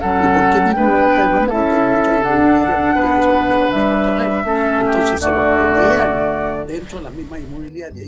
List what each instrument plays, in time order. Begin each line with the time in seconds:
0.00 bassoon F#3, clarinet C#4, oboe A4, flute F#5
0.72 bassoon B3, clarinet D4, oboe B4, flute G5
1.48 bassoon C#4, clarinet E4, oboe A4, flute E5
2.22 clarinet D4, bassoon D4, flute F#5
2.95 bassoon B3, oboe B4
3.71 bassoon G3, flute E5
4.44 bassoon A3, clarinet C#4, oboe A4
4.85 oboe G4
5.19 bassoon D3, clarinet A3, oboe F#4, flute D5